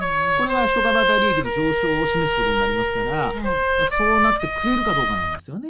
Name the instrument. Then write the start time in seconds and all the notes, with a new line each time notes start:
oboe
0.00 C#5
0.48 C5
1.44 A#4
3.43 C5
3.90 D5
4.39 D#5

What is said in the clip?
うん、これが一株当たり利益の上昇を示すことになりますから、はい、そうなってくれるかどうかなんですよね。